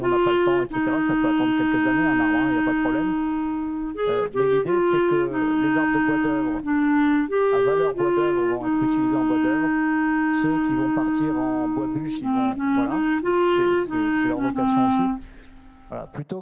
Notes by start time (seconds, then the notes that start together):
0.00 F4
0.70 D#4
3.94 G#4
4.33 G4
4.65 F4
5.29 D#4
6.63 D4
7.28 G4
7.94 F4
8.59 D#4
12.20 C4
12.55 C#4
12.88 D#4
13.21 F4
13.86 D#4
14.35 C#4
14.52 C4